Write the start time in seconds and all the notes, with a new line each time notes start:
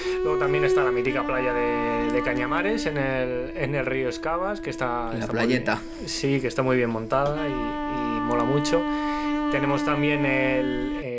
0.00 F#4
1.07 D4
3.16 E4
7.34 D4